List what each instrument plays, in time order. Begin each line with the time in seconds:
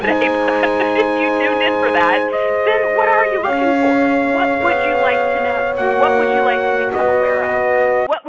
0.00 double bass G#3, saxophone D#4, horn C5, trumpet G#5
2.32 saxophone G#4, trumpet D#5
3.43 double bass C#4, horn C#5, trumpet F5
4.62 double bass B3
5.76 double bass A#3, saxophone F#4, trumpet F#5
6.93 double bass B3, horn B4, trumpet D#5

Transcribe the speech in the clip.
today, but if you tuned in for that, then what are you looking for? What would you like to know? What would you like to become aware of? What